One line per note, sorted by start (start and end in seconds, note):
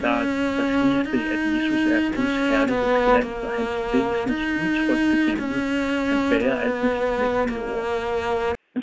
0.00 1.05 C#4
1.05 2.12 D#4
2.15 2.68 C#4
2.68 3.21 B3
3.21 4.28 A#3
4.28 5.35 D#4
5.39 6.40 C#4
6.40 7.48 B3
7.48 8.55 A#3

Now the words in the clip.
der, der siges det, at Jesus er Guds herlighedsglans og hans væsens udtrykte billede. Han bærer alt med sit mægtige ord. Men